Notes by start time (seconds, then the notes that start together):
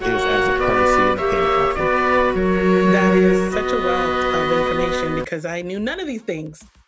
0.00 A#3 F#4 C#5 F#5
0.57 B3 B4 D5
1.16 A#3 G4 C#5 E5
1.74 B3 F#4 B4 D5
2.34 F#3 A#4 C#5
3.51 B3 B4 D#5